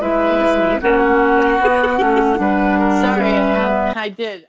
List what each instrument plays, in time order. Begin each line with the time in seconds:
0.00 bassoon G#3, clarinet E4, oboe B4, flute E5
0.80 bassoon A#3, clarinet C#4, oboe F#4, flute F#5
1.59 bassoon B3, clarinet B3
1.97 bassoon A3, clarinet C#4
2.36 bassoon G3, clarinet D4, oboe B4
2.79 oboe A#4
3.17 clarinet C#4, oboe B4, flute E5
3.59 clarinet B3